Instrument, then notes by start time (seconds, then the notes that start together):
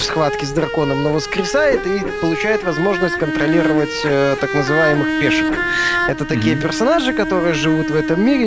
cello
0.00 G#4
0.59 A#4
1.14 G#4
1.76 G4
2.08 G#4
2.62 F4
3.21 D#4
3.78 A#4
4.10 G#4
4.38 G4
4.67 F4
4.95 D#4
5.56 F4
6.10 D#4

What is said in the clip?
схватке с драконом, но воскресает и получает возможность контролировать э, так называемых пешек. Это такие mm-hmm. персонажи, которые живут в этом мире,